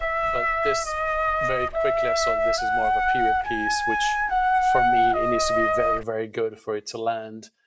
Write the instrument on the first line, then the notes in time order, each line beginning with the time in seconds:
flute
0.00 E5
0.85 D#5
1.72 E5
2.57 F#5
3.44 G#5
4.29 F#5
5.13 D#5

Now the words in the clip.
but this very quickly I saw that this is more of a period piece, which for me it needs to be very very good for it to land.